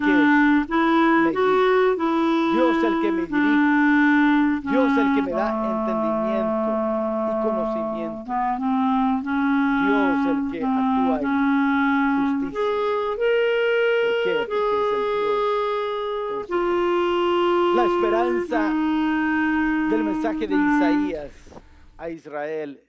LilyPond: \new Staff \with { instrumentName = "clarinet" } { \time 4/4 \tempo 4 = 91 d'4 e'4 fis'4 e'4~ | e'4 d'2 cis'4 | a1~ | a8 b8 c'4 cis'2 |
c'4 cis'2 gis'4 | ais'2 gis'2~ | gis'4 f'2. | dis'2. d'4 | }